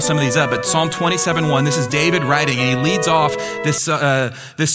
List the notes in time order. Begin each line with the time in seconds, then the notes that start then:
0.00 B3 D4 B4 D5
0.32 E4
0.64 F#3 F#4 C#5
0.96 A#4
1.26 B3 B4
1.89 C#4 E4 G#4 C#5
2.23 A#4
2.54 B3 F#4 B4 D#5
2.85 A3
3.16 G#3 E4 E5
3.47 A#4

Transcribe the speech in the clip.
some of these up. But Psalm 27 1, this is David writing, and he leads off this, uh, this